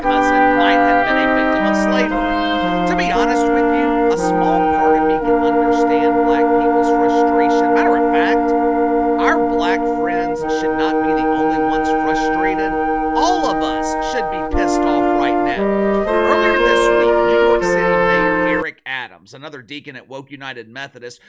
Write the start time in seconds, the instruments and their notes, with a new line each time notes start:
0.00 bassoon B3, clarinet D4, oboe G4, flute G5
0.55 flute F5
1.04 bassoon C4, clarinet D#4, flute D#5
1.58 bassoon G3
2.07 bassoon G#3, oboe C5, flute F5
2.60 bassoon F3
3.12 bassoon A#3, clarinet D4, oboe A#4
4.15 bassoon F3, clarinet D#4, flute G5
4.68 bassoon D#3
5.19 bassoon A#3, clarinet D4, flute F5
10.37 bassoon D#3, clarinet D#4, flute G5
13.48 bassoon D#4
14.50 bassoon D4, clarinet F4, flute F5
15.54 bassoon G3, clarinet G4, flute D#5
16.04 bassoon A3, clarinet F4, oboe C5
16.57 bassoon A#3, flute D5
17.06 oboe A#4
17.60 bassoon F3, oboe A4, flute C5
18.11 clarinet D#4